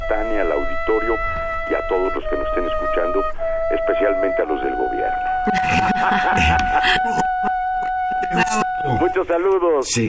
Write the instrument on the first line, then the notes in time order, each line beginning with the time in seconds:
flute
0.00 E5
2.22 D#5
3.37 E5
4.42 F#5